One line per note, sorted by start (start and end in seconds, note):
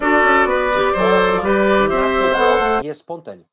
0.00 0.23 D4
0.00 0.72 F#4
0.00 0.48 A4
0.00 1.89 D5
0.23 0.44 C#4
0.44 0.92 B3
0.44 0.92 B4
0.74 0.98 G4
0.92 1.42 F#3
0.92 1.43 A4
0.92 1.40 C5
1.42 1.89 G3
1.42 2.36 G4
1.42 1.89 B4
1.89 2.36 C4
1.89 2.82 C5
1.89 2.34 E5
2.34 2.59 B3
2.34 2.82 A4
2.34 2.81 F#5
2.59 2.82 A3